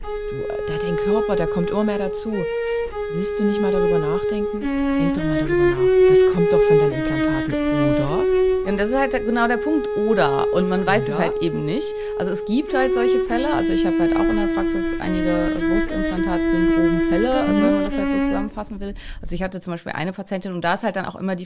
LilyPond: \new Staff \with { instrumentName = "viola" } { \time 4/4 \tempo 4 = 104 gis'1 | ais'4 gis'2. | cis'4 dis'8 f'8 fis'4 gis'4 | dis'4 d'4 fis'4 gis'4~ |
gis'1~ | gis'2 fis'4 e'4~ | e'2 dis'4 e'8 dis'8 | e'2 d'4 cis'4 | }